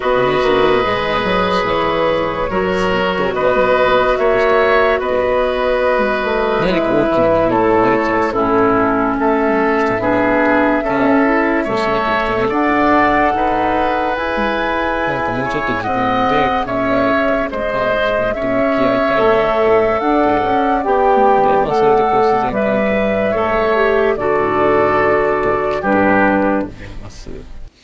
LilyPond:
<<
  \new Staff \with { instrumentName = "flute" } { \time 4/4 \tempo 4 = 72 dis''2 cis''2 | dis''4 e''4 dis''2 | e''4 cis''4 a'4 e''4~ | e''2. fis''4~ |
fis''4 gis''2 fis''4 | e''4 dis''4 e''2 | fis''4 g''4 fis''4 e''4~ | e''4 d''2 b'4 | }
  \new Staff \with { instrumentName = "oboe" } { \time 4/4 b'2. ais'4 | b'4 cis''4 b'2~ | b'4 a'4 e'4 a'4 | gis'4 a'4 cis''4 d''4 |
b'2~ b'8 cis''8 dis''4 | cis''4 c''4 cis''2 | d''1 | cis''4 a'2 g'4 | }
  \new Staff \with { instrumentName = "clarinet" } { \time 4/4 fis'4 gis'2 fis'4~ | fis'1 | e'2 cis'2 | d'4 cis'8 e'8 a'2~ |
a'4 gis'2.~ | gis'2. a'4~ | a'4 g'4 a'4 b'4 | a'8 g'8 fis'2 d'4 | }
  \new Staff \with { instrumentName = "bassoon" } { \time 4/4 b8 ais8 gis8 fis8 e4 fis4 | b4 ais4 b4. a8 | gis8 e8 a4 a,4 a4 | b4 cis'4 a4 d'4 |
dis'4 e'2 c'4 | cis'4 gis4 cis'4 a4 | d'8 cis'8 b4 a4 g4 | a4 d2 g4 | }
>>